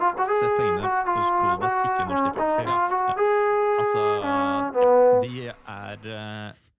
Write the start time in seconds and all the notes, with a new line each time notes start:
0.00 F4
0.18 F#4
0.28 G#4
0.83 F#4
1.06 F4
1.61 F#4
2.08 C#4
2.38 D#4
2.65 F4
2.90 F#4
3.16 G#4
4.22 C#4
4.73 B3